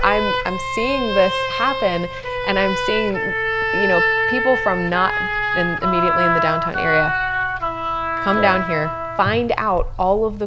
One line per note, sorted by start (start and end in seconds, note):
0.00 0.44 B4
0.44 2.23 C5
2.23 3.13 B4
3.13 4.92 A4
4.93 5.80 G#4
5.80 6.70 E4
6.73 7.60 F#4
7.60 9.39 E4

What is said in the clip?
I'm I'm seeing this happen, and I'm seeing you know people from not in, immediately in the downtown area come Right. down here, find out all of the